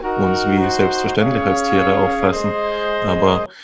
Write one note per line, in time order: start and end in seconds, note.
0.00 1.17 D#4
0.00 1.15 F#4
0.00 0.60 A#4
0.00 1.17 F#5
0.60 1.18 C5
1.18 2.34 C#4
1.18 3.46 G#4
1.18 2.31 C#5
1.18 2.31 F5
2.31 3.46 G#3
2.31 3.46 C5
2.31 3.46 D#5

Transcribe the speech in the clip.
uns wie selbstverständlich als Tiere auffassen. Aber